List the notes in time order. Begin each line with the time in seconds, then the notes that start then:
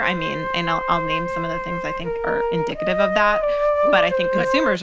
0.00 C5
2.04 A#4
2.74 D#5
3.41 D5
4.10 C5